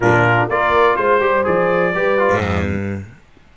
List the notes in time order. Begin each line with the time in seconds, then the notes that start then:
0.00 A#2 D4 F4 A#4
0.48 A#3 F4 A#4 D5
0.96 G#3 C5
1.20 G3 G4
1.44 F3 G#4 D5
1.94 G3 G4 B4
2.18 F4